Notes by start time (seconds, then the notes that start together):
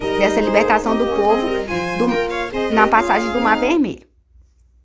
0.00 G3 D#4 A#4 D#5
0.41 G#3 G#4 C5
0.63 A#3
0.82 C4 G4 D#5
1.05 A#3 C#4
1.24 G#3 C4 G#4
1.46 G3 A#4
1.65 F3 F4 C5 G#5
2.07 A#3 A#4 G5
2.29 C#5 F5
2.51 C4 G#4 C5 D#5
2.72 G4 A#4
2.92 C#4 F4 G#4 F5
3.35 C4 D#4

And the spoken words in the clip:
Dessa libertação do povo do, na passagem do Mar Vermelho.